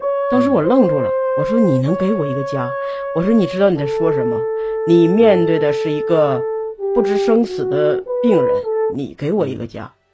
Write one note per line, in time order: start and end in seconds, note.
0.00 0.61 C#5
0.62 1.85 C5
1.85 3.70 C#5
3.75 6.78 A4
6.78 7.40 G4
7.41 8.03 F#4
8.06 8.63 B4
8.63 8.94 A4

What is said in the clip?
当时我愣住了，我说：“你能给我一个家？”我说：“你知道你在说什么？你面对的是一个不知生死的病人，你给我一个家。”